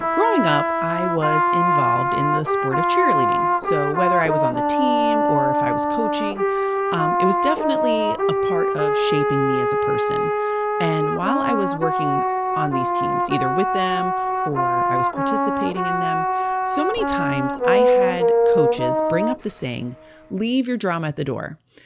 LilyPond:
\new Staff \with { instrumentName = "trombone" } { \time 4/4 \tempo 4 = 99 e'2 f'2 | g'8 f'4. g'8 f'8 dis'8 d'8~ | d'2~ d'8 g'4 f'8~ | f'8 dis'4 g'4 gis'4.~ |
gis'2~ gis'8 cis'4 fis'8~ | fis'4 f'4 fis'2 | f'4 cis'4 fis'2 | cis'4 b4 ais4 dis'4 | }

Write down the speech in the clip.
Growing up, I was involved in the sport of cheerleading. So whether I was on the team or if I was coaching, um, it was definitely a part of shaping me as a person. And while I was working on these teams, either with them or I was participating in them. So many times I had coaches bring up the saying, leave your drama at the door.